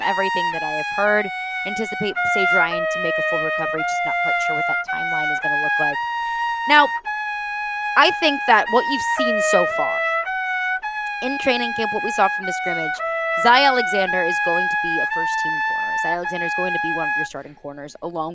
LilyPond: \new Staff \with { instrumentName = "trumpet" } { \time 4/4 \tempo 4 = 111 ais''4 gis''4 fis''2 | f''4 dis''2 f''4~ | f''4 fis''4 gis''4 ais''4~ | ais''4 gis''2. |
ais''4 dis''4 e''4 fis''4 | gis''2. fis''4 | e''4 fis''4 gis''2 | a''2 gis''2 | }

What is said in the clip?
everything that I have heard. Anticipate Sage Ryan to make a full recovery, just not quite sure what that timeline is going to look like. Now, I think that what you've seen so far in training camp, what we saw from the scrimmage, Zy Alexander is going to be a first team corner. Zy Alexander is going to be one of your starting corners, along